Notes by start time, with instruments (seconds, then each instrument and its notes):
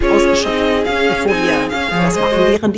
0.00 cello C#4, viola F4, violin G#4 C#5
0.42 cello C4, viola D#4, violin D#5
0.84 cello C#4, viola C#4, violin F5
1.27 cello C4, viola D#4, violin G#5
1.68 viola C#4, cello C#4, violin F5
1.90 cello F3, viola G#4, violin C#5
2.14 cello G#3, violin C5 D#5
2.31 viola F#4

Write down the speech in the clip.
ausgeschöpft, bevor wir das machen. Während